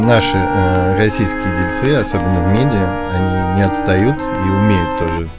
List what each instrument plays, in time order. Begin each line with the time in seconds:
0.00 bassoon A#3, clarinet D4, oboe A#4, flute G5
1.05 bassoon C4, clarinet D#4, oboe G#4, flute G#5
2.08 clarinet A#3, bassoon D4, oboe A#4
3.13 clarinet D#4, bassoon D#4, flute G5
3.65 bassoon D4
4.15 bassoon C4, oboe C5, flute A5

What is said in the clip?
наши э, российские дельцы, особенно в медиа, они не отстают и умеют тоже